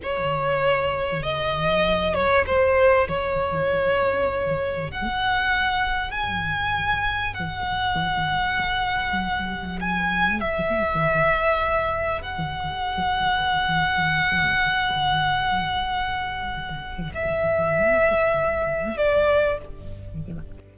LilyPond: \new Staff \with { instrumentName = "violin" } { \time 4/4 \tempo 4 = 98 cis''2 dis''4. cis''8 | c''4 cis''2. | fis''2 gis''2 | fis''1 |
gis''4 e''2. | fis''1~ | fis''1 | e''2. d''4 | }